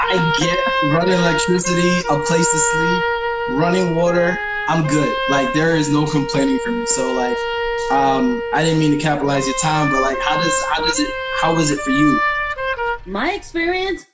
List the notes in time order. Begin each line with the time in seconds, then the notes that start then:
0.03 A#4
0.40 C5
1.00 A#4
1.63 C5
2.03 A#4
4.05 G#4
4.83 C5
5.69 A#4
9.33 C5
9.72 D5
10.11 C5
10.77 A#4
10.94 C5
11.76 D5
12.56 C5
12.76 A#4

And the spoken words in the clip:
I get running electricity, a place to sleep, running water, I'm good. Like there is no complaining for me. So like, um, I didn't mean to capitalize your time, but like, how does how does it how was it for you? my experience